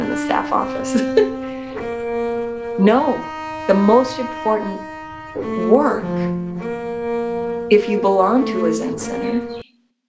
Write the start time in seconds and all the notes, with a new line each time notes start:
0.00 D4
0.56 C4
1.79 A#3
2.96 D#4
5.43 A3
6.00 F3
6.61 A#3
8.39 A3
9.03 A#3